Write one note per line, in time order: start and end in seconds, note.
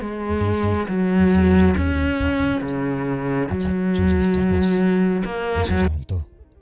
0.00 0.87 G#3
0.88 1.75 F#3
1.77 2.61 C#4
2.61 3.48 C#3
3.49 5.23 F#3
5.25 5.68 A#3
5.69 5.88 F#3